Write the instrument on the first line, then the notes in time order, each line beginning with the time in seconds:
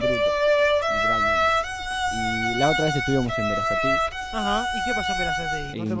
violin
0.00 D5
0.81 E5
1.63 F#5
3.28 E5
4.11 F#5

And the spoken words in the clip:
bruto, literalmente. Y la otra vez estuvimos en Verazatí, Ajá. ¿Y qué pasó en poquitito